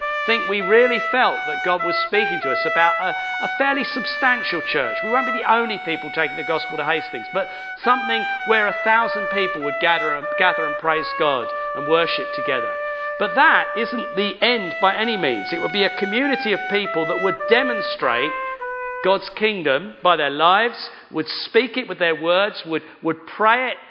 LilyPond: \new Staff \with { instrumentName = "trumpet" } { \time 4/4 \tempo 4 = 100 d''4 e''4 fis''4 e''8 g''8 | e''4 fis''4 d''2 | e''4 fis''2.~ | fis''4 g''4 fis''8 e''8 d''4 |
e''4 d''4 cis''4 d''4~ | d''1 | e''4 fis''2 g''8 fis''8 | e''4 d''4 c''4 b'4 | }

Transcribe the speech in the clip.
I think we really felt that God was speaking to us about a, a, fairly substantial church. We won't be the only people taking the gospel to Hastings, but something where a thousand people would gather and, gather and praise God and worship together. But that isn't the end by any means. It would be a community of people that would demonstrate God's kingdom by their lives, would speak it with their words, would, would pray it,